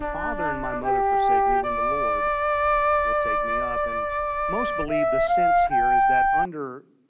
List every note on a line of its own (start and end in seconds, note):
0.00 0.81 D4
0.83 1.62 G4
1.62 4.86 D5
4.87 5.27 E5
5.27 5.68 F5
5.69 6.45 G5